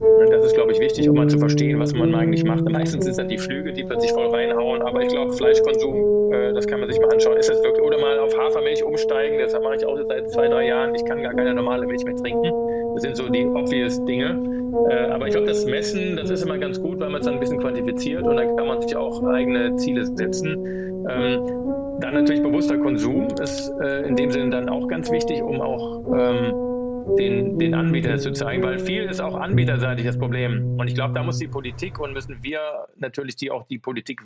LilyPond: \new Staff \with { instrumentName = "tuba" } { \time 4/4 \tempo 4 = 61 a4 d4 e4 fis4 | ais4 b8 a8 gis4 a4~ | a2~ a8 ais4 b8~ | b8 ais4 b4. ais8 gis8~ |
gis8 fis4 b4 ais4 b8~ | b8 fis4 b8 cis'8 d'4 cis'8~ | cis'8 b4 ais4 b4 g8 | e8 cis8 fis4 b,2 | }